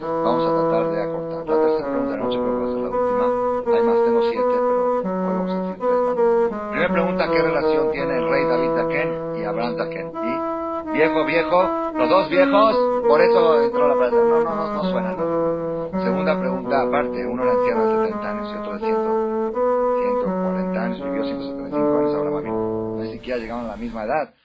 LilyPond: \new Staff \with { instrumentName = "bassoon" } { \time 4/4 \tempo 4 = 83 e2 dis8 cis8 b,4 | b4 ais4 b4 fis4 | b8 ais8 gis8 fis8 e8 dis8 e4~ | e2 e'4 dis'4 |
e'8 dis'8 cis'8 b8 ais4 b8 ais8 | gis8 fis8 e4 fis4 b,4 | b8 a8 gis4 a4 b4 | fis4 cis4 d4 a,4 | }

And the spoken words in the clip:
Vamos a tratar de acortar. La tercera pregunta de la noche creo que va a ser la última. Hay más, tengo siete, pero hoy vamos a decir tres nada más. Primera pregunta, ¿qué relación tiene el rey David Zaken y Abraham Zaken? ¿Y? Viejo, viejo, los dos viejos, por eso entró la pregunta. No, no, no, suena lógico. Segunda pregunta, aparte, uno era anciano de 70 años y otro de 100, 140 años, vivió 175 años, Abraham vino. No ni siquiera llegaron a la misma edad.